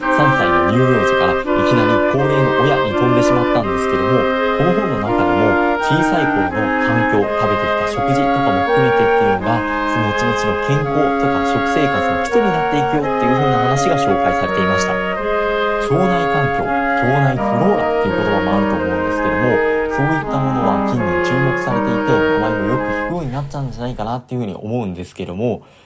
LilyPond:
<<
  \new Staff \with { instrumentName = "flute" } { \time 4/4 \tempo 4 = 83 c''8 d''8 dis''4 d''4 c''4 | d''4 dis''2 f''4 | g''4 gis''4 dis''4 f''4 | g''4 gis''2 f''4~ |
f''4 fis''4 gis''8 fis''8 f''4 | dis''2 f''2 | dis''4 cis''4 c''4 ais'4 | gis'4 cis''2 c''4 | }
  \new Staff \with { instrumentName = "oboe" } { \time 4/4 g'4 c''4 b'4 c''4~ | c''8 b'8 c''2 ais'4~ | ais'4 gis'4 c''4 cis''4~ | cis''4 c''2 cis''4~ |
cis''2 dis''4. cis''8~ | cis''4 c''4 cis''4 gis'4 | ais'2~ ais'8 gis'4 g'8 | dis'4 gis'4 ais'4. gis'8 | }
  \new Staff \with { instrumentName = "clarinet" } { \time 4/4 dis'8 f'8 g'4 f'4 g'4 | f'4 g'4 gis'4 f'4 | dis'8 d'8 dis'4 gis'2 | ais'4 dis'4 gis'2~ |
gis'4 ais'4 gis'2 | ais'4 gis'2 cis'4 | ais4 dis'2. | c'4 f'4 dis'2 | }
  \new Staff \with { instrumentName = "bassoon" } { \time 4/4 c'2 d'4 dis'4 | d'4 c'2 d'4 | dis'4 c'4 gis4 cis'4 | ais4 gis2 cis'4~ |
cis'8 c'8 ais4 c'4 cis'4 | fis4 gis4 cis4 cis'4 | g8 dis8 f8 g8 gis4 dis4 | gis8 g8 f4 g8 dis8 gis4 | }
>>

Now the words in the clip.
3歳の乳幼児からいきなり高齢の親に飛んでしまったんですけども、この本の中でも小さい頃の環境、食べてきた食事とかも含めてっていうのが、その後々の健康とか食生活の基礎になっていくよっていう風な話が紹介されていました。腸内環境、腸内フローラっていう言葉もあると思うんですけども、そういったものは近年注目されていて、名前もよく聞くようになっちゃうんじゃないかなっていうふうに思うんですけども、